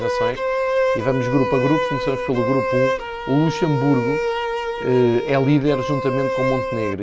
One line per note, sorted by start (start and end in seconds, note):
0.00 0.33 B4
0.36 0.99 C5
0.99 2.31 B4
2.34 2.98 C5
2.98 5.62 A#4
5.66 6.94 C5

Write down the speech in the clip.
Nações. E vamos grupo a grupo, começamos pelo grupo 1. O Luxemburgo uh, é líder juntamente com Montenegro